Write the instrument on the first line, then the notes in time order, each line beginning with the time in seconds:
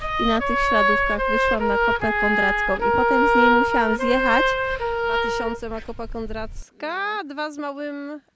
oboe
0.00 D#5
0.39 C#5
1.17 C5
1.59 A#4
2.00 G#4
2.80 A#4
3.98 C5
4.79 A#4